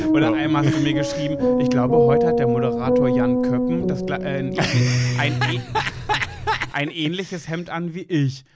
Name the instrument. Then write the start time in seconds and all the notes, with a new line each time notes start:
tuba
0.00 D#4
0.92 C#4
1.40 B3
1.89 A#3
2.85 B3
3.81 F#3
4.72 B2